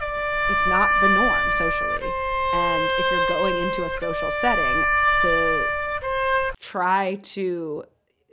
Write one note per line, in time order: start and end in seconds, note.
0.00 2.00 D5
2.00 4.00 C5
4.00 6.00 D5
6.01 6.51 C5